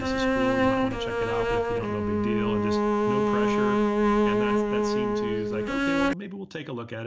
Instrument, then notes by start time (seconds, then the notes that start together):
cello
0.00 C4
0.91 A#3
1.81 G#3
5.67 C#4